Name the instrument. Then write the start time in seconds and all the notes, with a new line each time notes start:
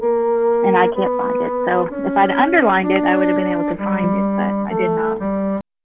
bassoon
0.00 A#3
0.93 B3
1.89 C#4
2.82 D4
3.78 G3
4.68 A3
5.19 G3